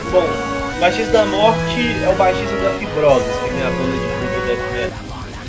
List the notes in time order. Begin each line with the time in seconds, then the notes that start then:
0.00 A#3 C#4 C#5 F#5
0.70 B3 D#4 B4
1.40 E3 E4 G#5
1.77 D#4
2.11 F#3 C#4 A#4 F#5
2.43 E5
2.80 G#3 B3 B4 D#5
3.51 F3 G#4 C#5
4.20 F#3 F#4